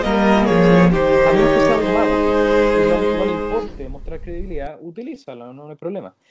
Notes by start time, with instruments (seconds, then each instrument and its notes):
0.00 cello G3, viola A#3, violin A#4 D#5
0.45 cello F3, violin G#4 C#5
0.90 cello D#3, viola D#4, violin G4 C5
1.37 violin C#5
1.80 cello G#3, violin G#4 C5